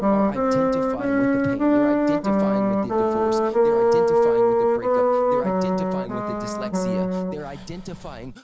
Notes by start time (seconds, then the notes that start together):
0.00 G3
0.34 C4
0.97 C#4
1.58 D4
2.23 G3
2.88 A3
3.52 A#3
4.80 B3
5.43 F#3
6.08 G#3
6.71 F#3